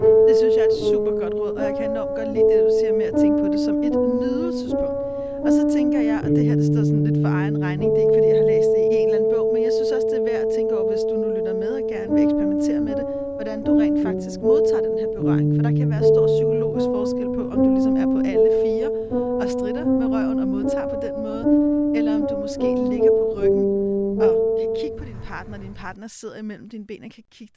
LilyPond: \new Staff \with { instrumentName = "tuba" } { \time 4/4 \tempo 4 = 77 a4 gis4 cis'4 a4 | d'4 b4 cis'4 d'4 | d2 a2~ | a2.~ a8 d'8~ |
d'8 cis'4 d'8 fis8 a4 d8~ | d8 a4 b4 c'4 a8~ | a8 b4 c'4 cis'4 d'8~ | d'8 cis'8 b8 a8 g4 a4 | }